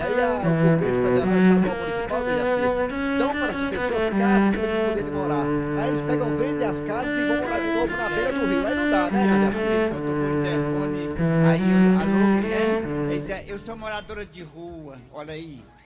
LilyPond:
\new Staff \with { instrumentName = "cello" } { \time 4/4 \tempo 4 = 145 b4 e4 b,4 fis4 | ais4 b2 cis'4 | d'8 cis'8 b8 a8 g4 a4 | d1~ |
d4 d'4 e'4 f'4 | cis'4 d'4 g4 a4 | d2. e4 | fis4 g4 a4 d4 | }